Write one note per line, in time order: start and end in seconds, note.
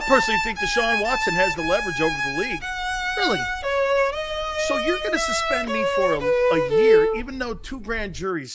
0.00 0.51 A5
0.55 1.04 G#5
1.04 1.55 A5
1.57 2.60 G#5
2.61 3.62 F#5
3.62 4.12 C#5
4.12 5.14 D#5
5.14 5.66 E5
5.67 6.19 C#5
6.20 6.69 B4
6.69 7.20 A4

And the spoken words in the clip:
personally think Deshaun Watson has the leverage over the league. Really? So you're going to suspend me for a, a year, even though two grand juries